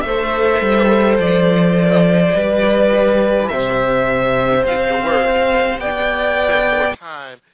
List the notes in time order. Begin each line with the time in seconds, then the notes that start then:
0.00 A3 C5 E5
0.08 A4
0.61 G3
1.18 F3 D5
2.33 G3 G4 B4
3.48 C3 C5 E5
4.64 C4 F5
5.78 B3 D5 G5